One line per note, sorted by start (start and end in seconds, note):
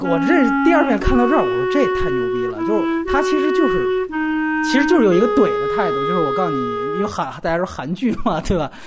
0.00 1.00 C#4
1.00 2.53 F#4
2.54 3.04 E4
3.04 4.06 F#4
4.09 5.08 D#4
5.08 7.12 G#4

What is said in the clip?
我这第二遍看到这儿，我说这太牛逼了，就是他其实就是。其实就是有一个怼的态度，就是我告诉你，因为韩大家说韩剧嘛， 对吧？